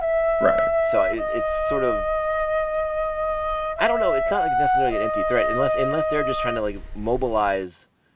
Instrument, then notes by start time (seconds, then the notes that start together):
flute
0.00 E5
1.16 D#5
3.76 E5
4.32 F#5
4.90 D#5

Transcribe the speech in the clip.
Right. So it, it's sort of I don't know. It's not like necessarily an empty threat unless unless they're just trying to like mobilize